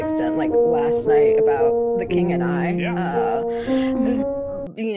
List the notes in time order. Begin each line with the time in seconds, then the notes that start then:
0.00 D#4
0.50 A#3
1.04 A3
1.56 A#3
2.09 F3
3.13 A#3
3.66 C4
4.16 C#4